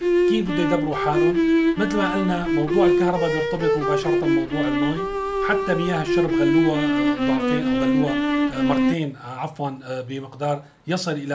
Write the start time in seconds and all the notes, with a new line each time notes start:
0.01 F4
0.46 D4
0.92 G4
1.13 F4
1.34 E4
1.75 D4
2.45 E4
2.68 F4
3.14 A#4
3.59 A4
3.81 G4
4.04 F4
4.23 E4
4.51 D4
4.95 G4
6.05 F4
6.28 E4
6.73 D4
7.16 C4
7.38 B3
7.60 C4
8.07 D4
8.52 C4